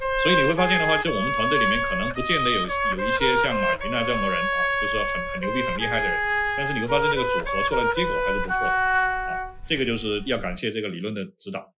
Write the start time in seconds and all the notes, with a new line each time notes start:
0.00 C5
0.56 G#4
1.05 C#5
2.15 D#5
2.67 C#5
2.97 C5
3.19 A#4
3.49 C5
3.79 C#5
5.41 C5
5.79 G#4
6.88 A#4
7.15 B4
7.45 C#5
7.71 A#4
7.94 B4
8.47 F#4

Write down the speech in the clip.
所以你会发现的话，就我们团队里面可能不见得有有一些像马云啊这样的人啊，就是说很很牛逼、很厉害的人，但是你会发现这个组合出来的结果还是不错的啊。这个就是要感谢这个理论的指导。